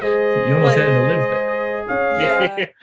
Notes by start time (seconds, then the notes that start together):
0.00 G#3 G#4 C5 D#5
1.87 C#4 C#5 F5
2.19 C5